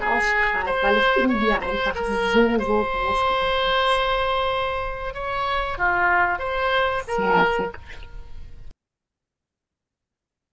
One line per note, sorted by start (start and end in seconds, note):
0.00 0.64 G#4
0.66 1.28 C5
1.28 1.60 C#5
1.61 1.93 C5
1.94 2.58 A#4
2.59 5.14 C5
5.14 5.78 C#5
5.78 6.38 F4
6.38 7.02 C5
7.07 7.71 A#4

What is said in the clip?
ausstrahlt, weil es in dir einfach so, so groß geworden ist. Sehr, sehr gut.